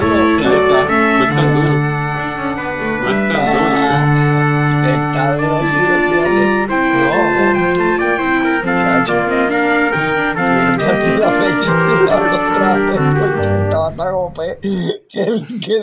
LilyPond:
<<
  \new Staff \with { instrumentName = "trumpet" } { \time 4/4 \tempo 4 = 139 cis''4 d''4 e''4 fis''4~ | fis''2. e''4~ | e''4 fis''2.~ | fis''8 a''2 ais''4 g''8~ |
g''8 a''4 g''8 a''8 g''4. | f''4 d''8 dis''8 f''4 g''4 | f''4 dis''4 d''4 c''4 | d''4 ais'4 a'8 g'4. | }
  \new Staff \with { instrumentName = "trumpet" } { \time 4/4 a'1~ | a'2 b'2 | a'1~ | a'8 d''2. c''8~ |
c''2~ c''8 d''8 c''8 ais'8 | a'4 f'4 ais'2 | a'4 g'4 f'8 ais'4. | a'4. g'8 fis'4 d'4 | }
  \new Staff \with { instrumentName = "viola" } { \time 4/4 e'4 fis'4 cis'4 d'4~ | d'1 | cis'4 d'2.~ | d'4 e'16 d'16 f'2 e'8~ |
e'8 f'2~ f'8 e'4 | c'4 ais8 c'8 d'4 dis'8 d'8 | c'4 ais8 c'8 d'4 g'4 | d'2 c'8 ais4. | }
  \new Staff \with { instrumentName = "double bass" } { \time 4/4 a4 fis4 a4 d4~ | d4 d'8 cis'8 b8 a8 g4 | a4 d2.~ | d4. d'4 g4 c'8 |
ais8 a8 g8 f8 a8 ais8 c'4 | f4 ais2 dis4 | f4 g8 a8 ais4 e4 | fis4 g4 d4 g,4 | }
>>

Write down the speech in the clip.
duro. Ahí está. No es tan duro. No es tan duro. Ah, está duro, sí, olvídate. No, chacho tuvieron que hacer la película otra vez porque estaba tan OP que,